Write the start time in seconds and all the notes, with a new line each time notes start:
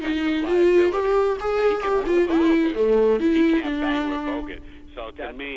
0.00 D#4
0.47 F4
0.92 G4
1.40 G#4
1.81 G4
2.06 F4
2.28 E4
2.74 A3
3.19 E4
3.62 D4